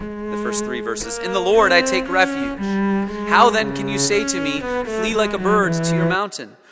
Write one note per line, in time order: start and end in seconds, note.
0.00 1.00 G#3
1.03 1.54 A#3
1.56 2.06 C4
2.06 2.57 C#4
2.58 3.07 G3
3.07 3.59 G#3
3.59 4.10 C#3
4.10 4.60 C#4
4.60 4.85 B3
4.85 5.11 A3
5.11 5.37 G#3
5.37 5.63 F#3
5.65 6.15 E3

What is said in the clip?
the first three verses In the Lord I take refuge. How then can you say to me, Flee like a bird to your mountain?